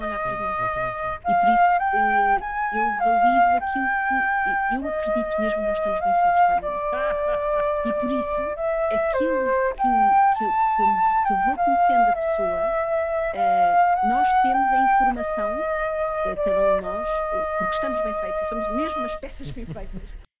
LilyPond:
\new Staff \with { instrumentName = "flute" } { \time 4/4 \tempo 4 = 100 dis''2 f''4 g''4 | gis''4 f''4 g''2 | dis''2 f''4 d''4~ | d''2~ d''16 e''4 c''8.~ |
c''16 g''4 a''4. g''8 f''8.~ | f''16 e''2 f''4 fis''8.~ | fis''16 g''4 dis''2 d''8. | dis''1 | }